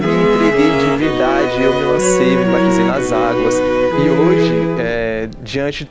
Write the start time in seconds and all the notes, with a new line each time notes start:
0.00 G#3 B3 G#4 E5
0.53 A#3 C#4
0.99 B3 D#4 F#4 D#5
1.22 E4
1.49 F#4 B4
1.97 F#3 C#5
2.45 E4 A#4
2.93 B2 D#4 F#4 B4
3.90 E3 E4 G#4